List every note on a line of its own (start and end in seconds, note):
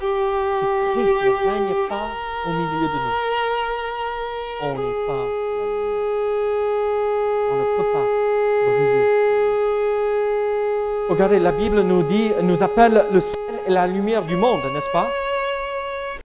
0.00 1.89 G4
1.89 4.75 A#4
4.76 14.27 G#4
14.27 16.18 C#5